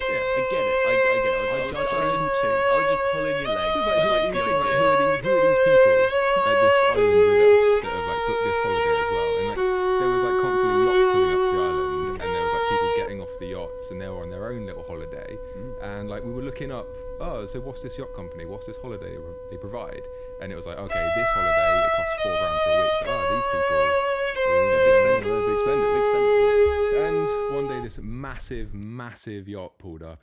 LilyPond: \new Staff \with { instrumentName = "violin" } { \time 4/4 \tempo 4 = 69 c''2 cis''2 | dis''4 cis''4 c''4 cis''4 | gis'4 ais'2 fis'4~ | fis'2 ais'4 b'4~ |
b'1~ | b'1 | e''4. dis''4 cis''4. | c''4 gis'2. | }